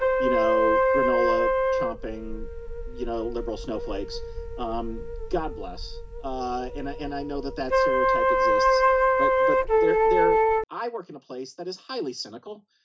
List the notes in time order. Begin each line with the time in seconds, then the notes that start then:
0.00 C5
1.93 A#4
7.70 C5
9.68 A4